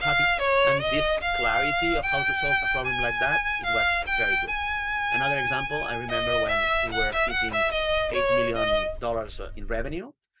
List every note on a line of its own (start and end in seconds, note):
0.00 0.38 F5
0.38 0.79 C#5
0.79 1.20 D#5
1.21 2.02 F5
2.02 2.84 G5
2.84 3.63 G#5
3.63 4.04 F5
4.06 4.47 G5
4.47 6.08 G#5
6.08 6.48 D#5
6.48 6.88 E5
6.91 7.12 F#5
7.12 7.30 E5
7.30 7.50 F#5
7.53 7.71 E5
7.71 8.12 D#5
8.13 8.54 C#5
8.55 8.96 D#5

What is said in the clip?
happy and this clarity of how to solve a problem like that it was very good another example i remember when we were hitting $8 million uh, in revenue